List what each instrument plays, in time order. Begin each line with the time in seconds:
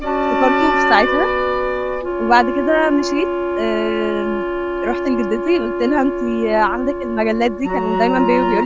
0.00 bassoon C#4, clarinet F#4, oboe D5, flute A5
1.02 bassoon B3, flute G#5
2.01 bassoon C#4, clarinet F4, oboe C#5
7.63 bassoon F#3, clarinet F#4, flute A#5
8.14 clarinet F4